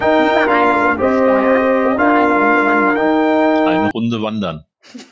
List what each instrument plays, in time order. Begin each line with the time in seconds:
0.00 trombone D#4, tuba D#4, horn A#4, trumpet G5
0.47 tuba D4, trombone F4, trumpet F5
0.97 tuba C4, trombone G4, horn C5, trumpet D#5
1.97 tuba D4, trombone F4, horn A#4, trumpet F5
2.95 tuba D#4, trombone D#4, trumpet G5